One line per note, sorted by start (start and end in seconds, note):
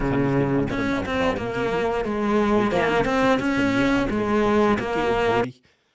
0.00 0.68 C#3
0.70 1.04 C#4
1.05 1.36 C4
1.36 2.04 A#3
2.04 2.71 G#3
2.71 3.05 A#3
3.05 3.39 C4
3.39 4.07 C#4
4.09 4.78 G#3
4.79 5.45 A#3